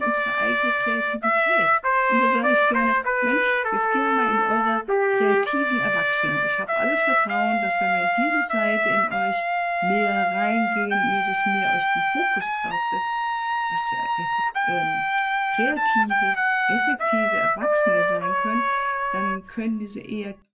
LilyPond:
\new Staff \with { instrumentName = "trumpet" } { \time 4/4 \tempo 4 = 99 d''2 e''4 c''4 | d''8 c''8 b'4 a'2 | g'4 d''2 e''4 | f''2 e''4 f''4~ |
f''2 g''2~ | g''8 gis''8 ais''2. | g''2 a''8 g''8 fis''4 | e''4 d''4 cis''2 | }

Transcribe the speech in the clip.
unsere eigene Kreativität. Und dann sage ich gerne, Mensch, jetzt gehen wir mal in eure kreativen Erwachsene. Ich habe alles Vertrauen, dass wenn wir in diese Seite in euch mehr reingehen, ihr das mehr euch den Fokus drauf setzt, was für effekt, ähm, kreative, effektive Erwachsene sein könnt, dann können diese eher